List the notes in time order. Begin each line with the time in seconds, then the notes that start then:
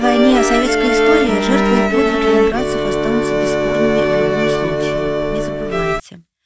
0.00 A#3 D4 G4 D5
0.35 E5
0.61 A3 A4 F5
1.26 G3 A#4 E5
1.89 A3 C#4 A4
2.52 D3 A3 F#4 D5
5.69 G4 E5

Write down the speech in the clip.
войне о советской истории, жертвы и подвиг ленинградцев останутся бесспорными в любом случае. Не забывайте.